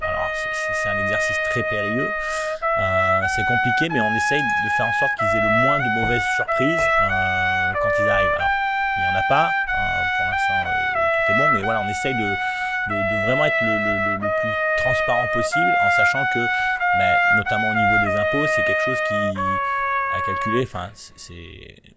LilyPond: \new Staff \with { instrumentName = "trumpet" } { \time 4/4 \tempo 4 = 93 dis''1 | e''4 fis''4 gis''2 | e''4 fis''4 e''4 fis''4 | d''4 g''2 fis''4 |
g''8 fis''8 e''4 fis''2 | e''2 dis''2 | f''4 fis''4 f''4 fis''8 f''8 | dis''2 cis''2 | }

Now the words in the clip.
Alors, c'est- un exercice très périlleux. C'est compliqué, mais on essaye de faire en sorte qu'ils aient le moins de mauvaises surprises quand ils arrivent. Alors, il y en a pas. euh, pour l'instant, euh, tout est bon, mais voilà, on essaye de, de, de vraiment être le, le, le, plus transparent possible, en sachant que, ben, notamment au niveau des impôts, c'est quelque chose qui à calculer. Enfin, c'est,